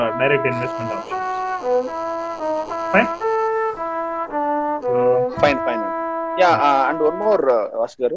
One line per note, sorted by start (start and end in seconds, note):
0.00 1.06 E4
1.10 1.61 F#4
1.61 1.86 B3
1.86 2.39 E4
2.39 2.65 D#4
2.69 3.20 E4
3.20 3.73 A4
3.76 4.29 E4
4.29 4.81 D4
4.81 5.33 B3
5.33 7.42 E4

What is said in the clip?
direct investment options fine Fine, fine. అండి. One more, uh, Vasu garu.